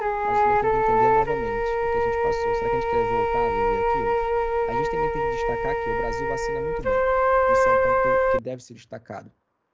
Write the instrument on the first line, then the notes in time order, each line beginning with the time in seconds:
flute
0.00 G#4
0.63 A4
1.25 A#4
6.84 C5